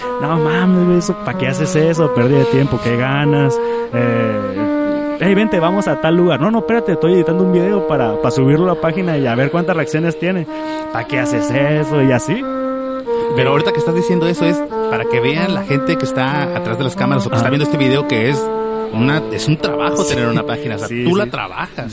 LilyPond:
\new Staff \with { instrumentName = "bassoon" } { \time 4/4 \tempo 4 = 92 b8 ais8 gis4 fis4 b8 ais8 | gis4 ais4 c'4 d'4 | dis'2 dis2~ | dis1 |
dis'4 d'4 dis'4 c'4 | ais2 d'8 a8 ais8 g8 | c'4 f4 g8 c'8 d'4 | a4 a,4 d2 | }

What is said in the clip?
No mames, güey, ¿para qué haces eso? Pérdida de tiempo, ¿qué ganas? Eh, hey, vente, vamos a tal lugar. No, no, espérate, estoy editando un video para, para subirlo a la página y a ver cuántas reacciones tiene. ¿Para qué haces eso? Y así. Pero ahorita que estás diciendo eso es para que vean la gente que está atrás de las cámaras o que Ajá. está viendo este video que es una es un trabajo Sí. tener una página, o sea, Sí, tú sí. la trabajas.